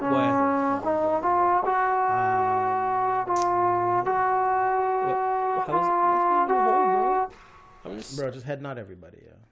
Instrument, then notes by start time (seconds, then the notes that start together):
trombone
0.00 C#4
0.84 D#4
1.22 F4
1.65 F#4
3.27 F4
4.05 F#4
5.71 F4
6.48 F#4